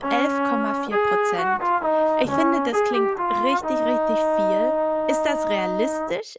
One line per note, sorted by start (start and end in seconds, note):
0.02 0.91 C#4
0.91 1.36 G#4
1.37 1.60 F#4
1.60 1.81 F4
1.81 2.27 D#4
2.27 2.72 C#4
2.72 2.94 G#4
2.94 3.17 G4
3.17 3.62 F4
3.62 6.12 D#4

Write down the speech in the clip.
11,4 Prozent. Ich ja. finde, das klingt richtig, richtig viel. Ist das realistisch?